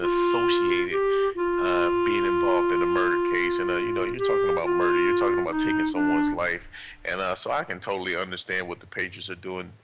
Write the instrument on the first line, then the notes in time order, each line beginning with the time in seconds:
clarinet
0.00 F4
0.89 G4
1.35 F4
4.16 G4
4.63 F4
5.47 D#4
5.91 D4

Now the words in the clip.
associated, uh, being involved in a murder case. And uh, you know, you're talking about murder. You're talking about taking someone's life. And uh, so I can totally understand what the Patriots are doing.